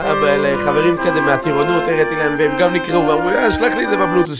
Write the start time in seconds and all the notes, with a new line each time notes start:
0.00 G3 G4 C5 D5
0.25 C5
0.46 F4 B4 D5
0.94 C3 E4 G4 C5
1.40 A3 F4 C5 F5
1.90 A#3 D5 G5
2.14 D#4
2.26 D4
2.36 C4 D#4 C5
2.86 D4 F4 F5
3.11 A#4
3.33 D#4 G5
3.59 C5
3.81 B3 D4 D5